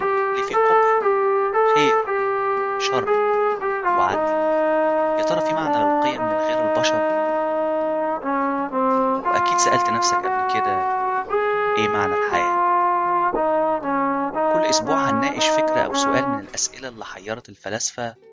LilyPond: \new Staff \with { instrumentName = "trombone" } { \time 4/4 \tempo 4 = 117 g'4 a'4 g'4 a'4 | g'2 gis'4 g'8 f'8 | dis'2. d'4 | dis'1 |
cis'4 c'4 f'2 | fis'2 gis'2 | f'2 dis'4 cis'4 | dis'4 cis'4 dis'4 cis'4 | }